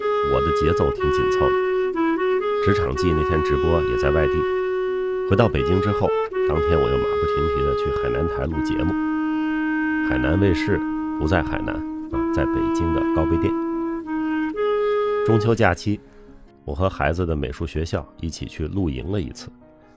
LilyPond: \new Staff \with { instrumentName = "clarinet" } { \time 4/4 \tempo 4 = 124 gis'2 fis'2 | e'8 fis'8 gis'4 fis'2~ | fis'2.~ fis'8 gis'8~ | gis'8 a'8 fis'8 gis'2~ gis'8~ |
gis'4. dis'2~ dis'8~ | dis'1~ | dis'4 e'2.~ | e'4 dis'4 gis'2 | }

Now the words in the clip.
我的节奏挺紧凑的。职场季那天直播也在外地，回到北京之后，当天我又马不停蹄的去海南台录节目。海南卫视不在海南啊，在北京的高碑店。中秋假期，我和孩子的美术学校一起去露营了一次。